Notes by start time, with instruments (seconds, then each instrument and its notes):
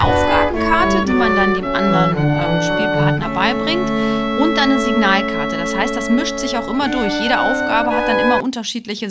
0.00 double bass B3, horn D4, flute F#4, oboe B4
0.26 flute G#4
0.52 double bass A3, horn E4, flute A4, oboe C#5
0.81 double bass G3
1.06 double bass F#3, horn F#4, oboe D5
1.59 horn C#4, oboe E5
1.88 double bass E3
2.13 double bass D3, horn D4, oboe F#5
2.41 double bass E3
2.67 double bass F#3
2.94 double bass D3
3.19 double bass A3, horn C#4, oboe E5
6.83 horn D4, double bass D4, oboe F#5
7.36 double bass C4
7.89 double bass B3, flute B4, oboe G#5